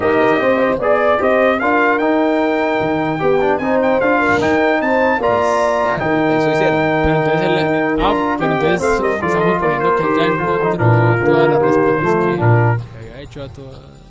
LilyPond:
<<
  \new Staff \with { instrumentName = "trumpet" } { \time 4/4 \tempo 4 = 150 dis''2 d''4 dis''4 | f''4 g''2.~ | g''4 gis''8 g''8 f''4 g''4 | a''4 ais''2 g''4~ |
g''1 | ais''4 g''4 f''8 dis''8 d''8 dis''8 | d''8 c''2~ c''8 ais'4~ | ais'4 c''2 ais'4 | }
  \new Staff \with { instrumentName = "horn" } { \time 4/4 ais'4 c''4 d''4 c''4 | ais'1 | g'4 c''4. ais'4. | c''4 d''2 ais'4~ |
ais'1~ | ais'4 dis''8 d''8 c''8 ais'8 a'4 | ais'2 a'4 f'4~ | f'4 g'4 f'2 | }
  \new Staff \with { instrumentName = "trombone" } { \time 4/4 g'2 gis'4 g'4 | f'4 dis'2. | g'8 d'8 dis'4 f'4 dis'4~ | dis'4 f'2 dis'4~ |
dis'1 | f'4 g'4 c'4 f'4~ | f'4 g'4 f'8 dis'8 d'4 | ais2 a4 d'4 | }
  \new Staff \with { instrumentName = "tuba" } { \time 4/4 dis'4 c'4 b4 c'4 | d'4 dis'2 dis4 | b4 c'4 d'4 dis'4 | c'4 ais2 dis4~ |
dis2. dis'4 | d'4 c'8 ais8 a8 g8 f4 | ais4 dis4 f4 ais,4 | d4 dis4 f4 ais,4 | }
>>